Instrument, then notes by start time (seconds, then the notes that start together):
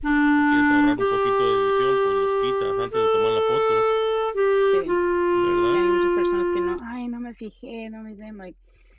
clarinet
0.03 D4
0.97 G4
2.91 A4
4.34 G4
4.85 F4